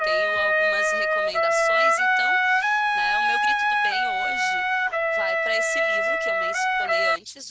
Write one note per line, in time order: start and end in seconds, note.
0.00 1.30 D#5
1.34 1.98 E5
1.98 2.61 F#5
2.61 3.91 G#5
3.91 4.89 F#5
4.92 6.54 E5
6.54 6.86 F#5
6.87 7.16 E5